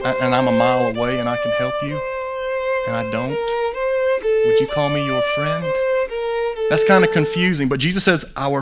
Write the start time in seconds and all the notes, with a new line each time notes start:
0.00 C5
0.94 D5
1.89 C5
3.28 A#4
3.73 C5
4.22 A4
4.68 D5
5.61 C5
6.09 A#4
6.55 A4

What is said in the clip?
and I'm a mile away and I can help you and I don't, would you call me your friend? That's kind of confusing, but Jesus says, Our